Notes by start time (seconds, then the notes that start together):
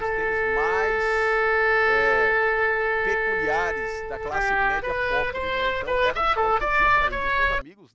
0.00 A4
4.31 G4
4.82 B4
5.33 C5
5.86 B4
6.14 E5
6.36 A4
6.60 D5
7.10 C#5